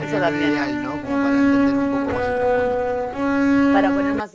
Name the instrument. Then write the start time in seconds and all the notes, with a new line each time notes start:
double bass
0.00 D4
1.04 C#4
2.11 B3
3.13 C#4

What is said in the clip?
sería lo también. ideal, ¿no? Como para entender un poco más el trasfondo. Para poner más